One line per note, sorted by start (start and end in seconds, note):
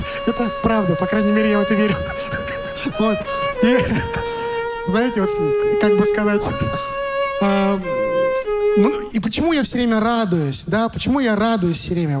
0.00 2.91 C#5
2.91 3.24 D#5
3.25 3.55 C#5
3.55 3.88 B4
3.92 5.19 A#4
5.19 6.48 G#4
6.48 7.79 C#5
7.82 8.44 C5
8.44 9.09 G#4